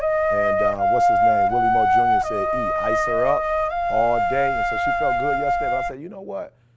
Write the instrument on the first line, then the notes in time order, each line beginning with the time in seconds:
flute
0.00 D#5
0.77 F5
1.49 F#5
2.23 D#5
3.69 F5